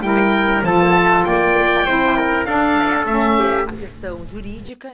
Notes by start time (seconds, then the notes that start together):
0.00 G3 E4 A#4 G5
0.63 F3 F4 A4 A5
1.24 A#3 D5 G5
1.84 C4 E4 C5
2.16 A#4
2.45 D4 A4 F5
3.05 A3 C#4 E5
3.39 G4